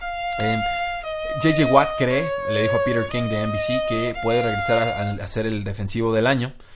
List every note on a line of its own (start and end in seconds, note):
0.00 1.03 F5
1.03 2.06 D#5
2.09 3.10 C#5
3.10 4.13 D#5
4.14 5.17 F5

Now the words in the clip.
Eh, JJ Watt cree, le dijo a Peter King de NBC, que puede regresar a, ser el defensivo del año.